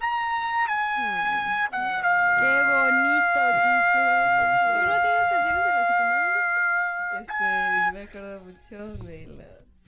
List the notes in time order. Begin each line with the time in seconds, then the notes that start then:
0.00 A#5
0.67 G#5
1.72 F#5
2.03 F5
7.27 G#5